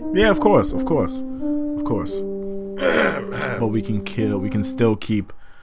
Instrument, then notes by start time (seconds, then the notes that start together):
tuba
0.00 D#4
0.34 D4
0.72 C4
1.39 D4
2.07 G3
4.18 C4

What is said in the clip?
Yeah, of course, of course, of course. But we can kill. We can still keep